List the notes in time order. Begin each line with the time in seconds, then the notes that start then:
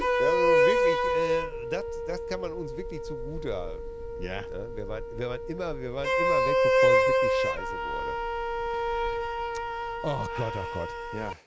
0.00 B4
1.49 A#4
6.04 C5
7.56 A#4